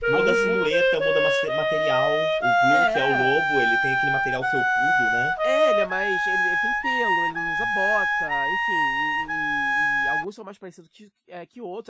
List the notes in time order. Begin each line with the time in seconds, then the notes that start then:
0.02 A#4
0.71 C5
0.99 C#5
1.47 D#5
2.41 F5
2.93 G5
4.40 F#5
5.37 D#5
5.88 G#5
6.83 A#5
7.34 G#5
8.28 A#5
9.27 G#5